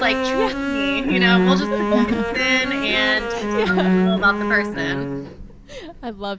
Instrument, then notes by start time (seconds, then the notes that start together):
cello
0.00 C4
0.51 C#4
1.10 F#3
1.59 G#3
2.09 A#3
2.37 C4
2.63 C#4
2.91 C4
3.17 A#3
3.41 G#3
3.65 F#3
4.23 G#3
4.72 C#3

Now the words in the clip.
like trust me, you know, we'll just put the gifts in and it's a little about the person. I love